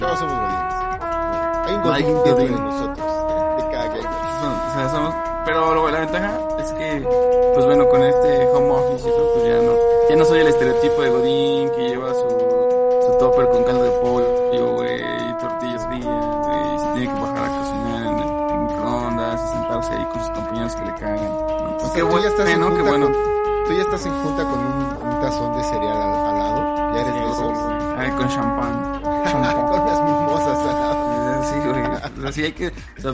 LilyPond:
\new Staff \with { instrumentName = "trombone" } { \time 4/4 \tempo 4 = 60 fis'4 e'4 b8 cis'8 dis'4 | e'2 dis'4 b4~ | b4 ais2. | b2. e'4 |
d'4 cis'4 d'4 e'4~ | e'4 dis'4 gis'2 | cis'4 d'2. | cis'4 d'2. | }